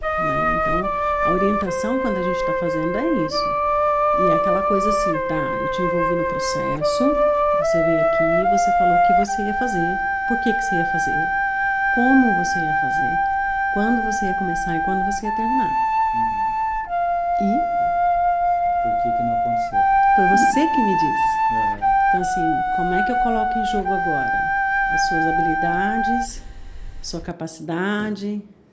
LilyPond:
\new Staff \with { instrumentName = "flute" } { \time 4/4 \tempo 4 = 73 dis''4 d''4 c''2 | d''2~ d''16 c''4.~ c''16~ | c''16 d''4 e''4 f''4 g''8.~ | g''1~ |
g''2~ g''8 a''4.~ | a''8 f''2.~ f''8 | g''4 a''4. g''8 fis''4~ | fis''4 g''2. | }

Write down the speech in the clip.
né? Então, a orientação quando a gente está fazendo é isso. E é aquela coisa assim, tá, eu te envolvi no processo, você veio aqui, você falou o que você ia fazer, por que, que você ia fazer, como você ia fazer, quando você ia começar e quando você ia terminar. Uhum. E? Por que, que não aconteceu? Foi você que me disse. Uhum. Então, assim, como é que eu coloco em jogo agora? As suas habilidades, sua capacidade,